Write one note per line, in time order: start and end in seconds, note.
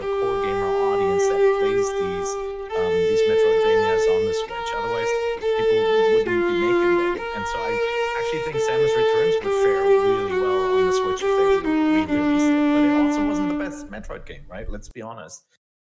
0.00 2.68 G4
2.68 4.47 A4
4.48 5.38 A#4
5.41 6.26 A4
6.26 7.16 F4
7.17 8.52 A#4
8.52 9.42 A4
9.43 10.30 G4
10.30 11.19 F#4
11.20 11.64 G4
11.64 12.07 D#4
12.07 13.86 D4